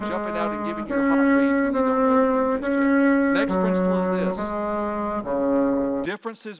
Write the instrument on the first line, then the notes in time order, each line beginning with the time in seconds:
bassoon
0.00 G#3
0.89 C#4
1.72 C4
2.60 C#4
3.47 F#3
4.36 G#3
5.23 C#3